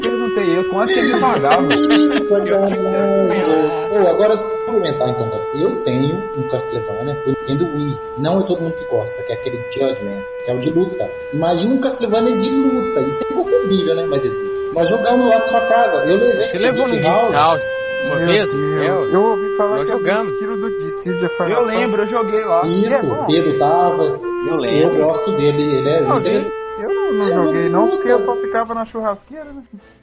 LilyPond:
\new Staff \with { instrumentName = "clarinet" } { \time 4/4 \tempo 4 = 67 fis'4 gis'2 a'4~ | a'1~ | a'4. b'2~ b'8~ | b'4. a'4. g'4~ |
g'8 c''2 b'4 c''8~ | c''8 g'2. ais'8 | a'2 g'4 f'8 g'8 | a'2 g'2 | }